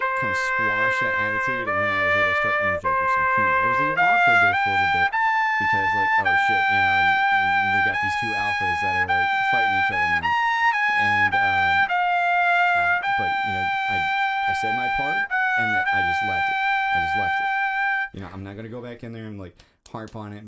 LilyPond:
\new Staff \with { instrumentName = "trumpet" } { \time 4/4 \tempo 4 = 106 c''2. d''4~ | d''4 c''2 f''4 | g''4 a''2 g''4~ | g''2 gis''2 |
g''4. gis''8 ais''4 gis''4 | g''4 f''2 g''4~ | g''2. fis''4 | g''1 | }